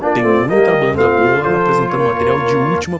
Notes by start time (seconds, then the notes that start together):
0.00 A#3 D4 F4 D5
0.21 A3 C4
0.48 G3 A#3 G4 D#5
0.94 A3 C4 F4 F5
1.40 F3 F4 A4 C5
1.88 A#3 A#4 C#5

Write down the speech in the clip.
Tem muita banda boa apresentando material de última